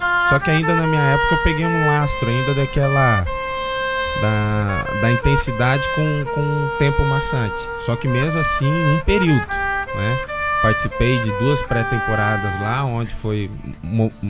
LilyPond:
\new Staff \with { instrumentName = "oboe" } { \time 4/4 \tempo 4 = 149 f'4 g'8 a'8 ais'2 | a'4 c''2 d''4 | c''2.~ c''8 cis''8 | c''4 ais'8 c''2 ais'8~ |
ais'1 | c''8 d''4 c''4 ais'8 gis'8 g'8~ | g'8 c''4 d''4. c''4 | b'4 g'2. | }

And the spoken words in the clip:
Só que ainda na minha época eu peguei um lastro ainda daquela da, da intensidade com, com um tempo maçante. Só que mesmo assim, um período, né? Participei de duas pré-temporadas lá, onde foi mo